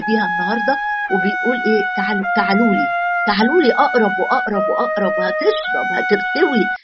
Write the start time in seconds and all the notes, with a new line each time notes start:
0.00 G#5
1.09 F#5
2.22 F5
3.38 F#5
4.53 D#5
5.63 F#5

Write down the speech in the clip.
بيها النهاردة وبيقول إيه؟ تعالوا تعالوا لي. تعالوا لي أقرب وأقرب وأقرب هتشرب هترتوي